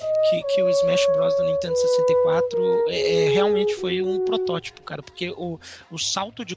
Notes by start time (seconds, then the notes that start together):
0.00 D#5
0.41 C#5
1.66 B4
2.50 A#4
2.92 G#4
3.77 F#4